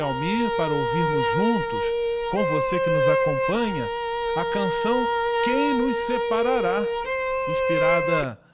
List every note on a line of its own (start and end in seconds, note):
0.00 2.35 A#4
2.35 3.53 C5
3.53 7.05 A#4
7.05 8.22 C5